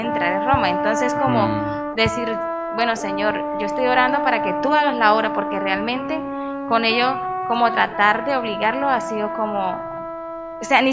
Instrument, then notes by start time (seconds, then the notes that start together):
trombone
0.02 D4
1.97 E4
2.96 D4
5.91 C#4
6.89 F#4
7.90 E4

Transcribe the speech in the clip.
entrar en Roma. Entonces, como mm. decir, bueno, Señor, yo estoy orando para que tú hagas la obra, porque realmente con ello, como tratar de obligarlo ha sido como, o sea, ni